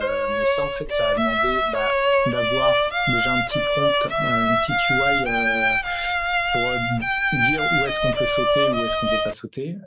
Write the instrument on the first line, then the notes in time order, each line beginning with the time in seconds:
violin
0.00 C#5
0.89 D5
1.17 E5
1.74 C#5
2.32 D5
2.90 F5
3.50 D5
4.09 E5
4.68 F5
5.25 G5
5.83 F5
7.01 G5
7.57 F5
7.85 D#5
8.15 D5
8.72 D#5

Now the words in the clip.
mais ça, en fait, ça a demandé bah d'avoir déjà un petit prompt, un petit UI euh, pour dire où est-ce qu'on peut sauter, où est-ce qu'on peut pas sauter.